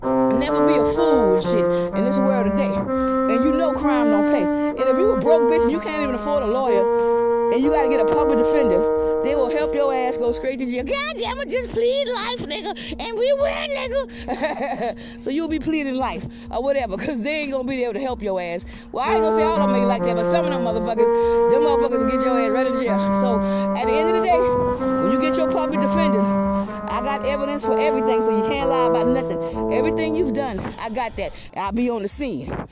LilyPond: \new Staff \with { instrumentName = "bassoon" } { \time 4/4 \tempo 4 = 63 c8 d8 dis8 f8 g4 c'4 | d'4 c'8 ais8 gis4 ais4 | dis2. ais4~ | ais1~ |
ais1 | a8 g8 f4 ais4 c'4 | g4 a8 b8 c'4 g4 | gis4 a4 e4 a,4 | }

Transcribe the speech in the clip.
Never be a fool and shit in this world today. And you know crime don't pay. And if you a broke bitch and you can't even afford a lawyer and you gotta get a public defender, they will help your ass go straight to jail. God damn it, just plead life, nigga. And we win, nigga. so you'll be pleading life or whatever, because they ain't gonna be able to help your ass. Well, I ain't gonna say all of them like that, but some of them motherfuckers, them motherfuckers will get your ass right in jail. So at the end of the day, when you get your public defender, I got evidence for everything, so you can't lie about nothing. Everything you've done, I got that. I'll be on the scene.